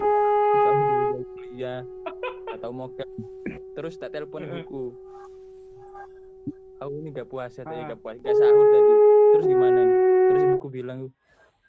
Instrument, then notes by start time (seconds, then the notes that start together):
horn
0.00 G#4
1.17 F#4
8.24 G#4
9.41 F#4